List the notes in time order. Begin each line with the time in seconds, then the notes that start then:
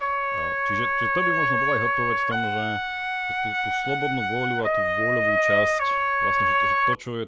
0.00 C#5
2.30 F#5
4.64 D#5
5.78 C#5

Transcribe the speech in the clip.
Čiže, čiže to by možno bola aj odpoveď v tom, že, že tú, tú slobodnú vôľu a tú vôľovú časť, vlastne, že, že to, čo je